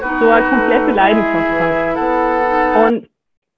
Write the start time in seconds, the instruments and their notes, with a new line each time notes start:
0.00 bassoon B3, clarinet D#4, oboe F#4, flute B4
0.53 bassoon A3
0.96 bassoon G#3, clarinet E4, oboe G#4, flute E5
1.48 bassoon E3
1.95 bassoon B3, oboe A4, flute F#5
2.45 clarinet D#4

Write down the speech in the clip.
so eine komplette Leidenschaft habe. Und